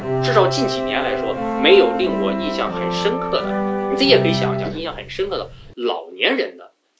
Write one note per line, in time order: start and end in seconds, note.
0.00 0.66 C3
0.00 3.37 C4
0.00 1.37 G4
0.00 1.35 E5
0.66 1.00 C4
1.00 1.33 B3
1.35 2.01 A3
1.35 2.01 A4
1.35 2.02 F5
2.01 2.68 G3
2.01 2.68 E4
2.01 2.69 E5
2.68 3.35 F3
2.68 3.37 A4
2.68 4.04 D5
3.37 4.04 G3
3.37 4.04 B3
3.37 4.73 G4
4.04 4.71 C3
4.04 4.71 G3
4.04 4.74 E5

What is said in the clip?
至少近几年来说，没有令我印象很深刻的。你自己也可以想一想，印象很深刻的老年人的